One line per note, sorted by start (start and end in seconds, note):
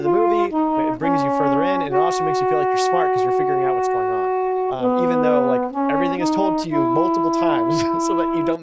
0.00 0.48 F4
0.48 0.96 D#4
0.97 1.88 C#4
1.88 4.74 F#4
4.76 5.71 B3
5.71 6.17 C#4
6.17 6.65 D#4
6.67 8.55 E4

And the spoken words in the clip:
of the movie. It brings you further in and it also makes you feel like you're smart because you're figuring out what's going on. Um, even though like everything is told to you multiple times so that you don't